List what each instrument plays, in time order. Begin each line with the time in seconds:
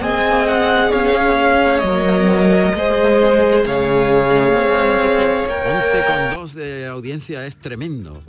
0.00 cello C4, viola G#4, violin D#5 G#5
0.47 violin F#5
0.90 cello C#4, violin C#5 F5
1.78 cello F#3, violin D#5
1.86 viola A#4
2.74 cello G#3, viola G#4, violin C5
3.66 cello C#3, violin C#5 F5
4.52 cello C4
5.45 cello A#3, viola A#4, violin G5